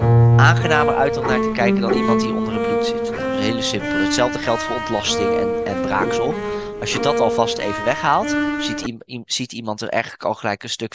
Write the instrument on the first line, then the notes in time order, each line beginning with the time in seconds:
double bass
0.00 A#2
0.61 A#3
1.27 A3
1.57 G3
1.92 A3
2.51 A#3
3.16 C4
3.80 D4
4.43 D#4
5.07 A#3
5.68 C4
6.02 A#3
6.31 G#3
6.96 A#3
7.58 D#4
8.21 D4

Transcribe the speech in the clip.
aangenamer uit om naar te kijken dan iemand die onder het bloed zit. Nou, dat is heel simpel. Hetzelfde geldt voor ontlasting en, en braaksel. Als je dat alvast even weghaalt, ziet, ziet iemand er eigenlijk al gelijk een stuk